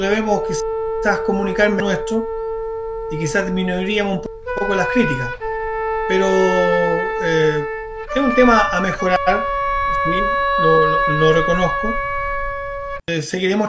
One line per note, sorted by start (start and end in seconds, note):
0.00 4.46 A4
4.46 5.35 B4
5.40 8.07 A4
8.07 8.97 D5
8.97 13.00 C#5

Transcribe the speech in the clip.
debemos quizás comunicarme nuestro y quizás disminuiríamos un poco las críticas. Pero es un tema a mejorar, ¿sí? lo, reconozco. seguiremos